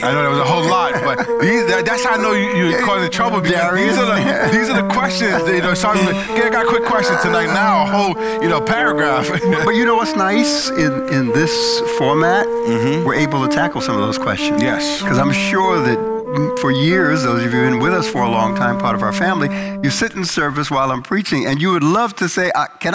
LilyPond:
\new Staff \with { instrumentName = "bassoon" } { \time 4/4 \tempo 4 = 96 b2 ais4 b4~ | b4 fis4 g4 a8 g8 | fis8 e8 fis8 g8 a8 ais8 b8 a8 | g4 a4 d4 ais4 |
dis'8 d'8 c'4 ais2~ | ais4 dis'8 d'8 c'4 d'4 | g4 a4 b4 c'4 | a4 g2. | }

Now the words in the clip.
I know there was a whole lot, but these, that, that's how I know you, you're causing trouble because Darius. these are the these are the questions. That, you know, sorry, okay, I got a quick question tonight. Now a whole you know paragraph. but you know what's nice in in this format? Mm-hmm. We're able to tackle some of those questions. Yes. Because I'm sure that for years, those of you who've been with us for a long time, part of our family, you sit in service while I'm preaching, and you would love to say, uh, Can